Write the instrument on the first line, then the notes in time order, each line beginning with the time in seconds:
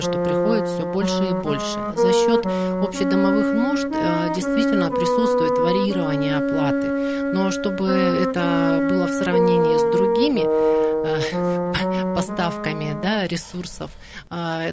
bassoon
0.00 F3
0.99 F#3
1.44 G#3
1.95 A#3
2.43 F#3
2.92 C#4
3.89 D#4
4.40 C#4
4.89 B3
5.87 C#4
7.86 C4
8.37 C#4
9.30 A#3
10.33 D#3
11.30 F3
11.78 F#3
12.26 G#3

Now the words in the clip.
что приходит все больше и больше. За счет общедомовых нужд э, действительно присутствует варьирование оплаты. Но чтобы это было в сравнении с другими, Э, поставками да, ресурсов. А,